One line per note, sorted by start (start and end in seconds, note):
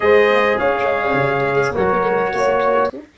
0.00 0.59 G#3
0.00 1.74 G#4
0.00 0.59 C5
0.00 0.58 D#5
0.58 1.13 C#4
0.58 1.74 C#5
0.58 1.75 F5
1.13 1.72 C#3
1.74 2.33 F#3
1.74 2.90 F#4
1.74 2.32 A#4
1.74 2.90 C#5
2.33 2.90 A#3
2.33 2.90 C#5